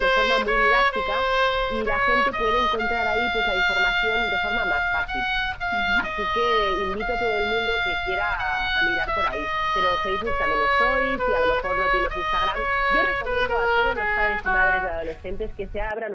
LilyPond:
\new Staff \with { instrumentName = "oboe" } { \time 4/4 \tempo 4 = 129 c''4 cis''4 c''2 | cis''4 dis''4 f''2~ | f''2. fis''4 | f''4 dis''2 f''4~ |
f''2 fis''4. e''8 | dis''2 cis''2 | b'4 cis''4 dis''4 cis''4~ | cis''8 b'8 ais'4 gis'4 fis'4 | }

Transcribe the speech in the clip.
de forma muy didáctica y la gente puede encontrar ahí pues la información de forma más fácil. Así que invito a todo el mundo que quiera a, a mirar por ahí. Pero Facebook también estoy, si a lo mejor no tienes Instagram. Yo recomiendo a todos los padres y madres de adolescentes que se abran